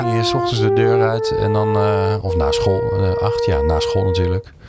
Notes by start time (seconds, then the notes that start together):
0.00 F4
0.55 G4
1.10 A4
2.24 A#4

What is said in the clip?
ging je s ochtends de deur uit en dan, uh, of na school, uh, acht, ja, na school natuurlijk.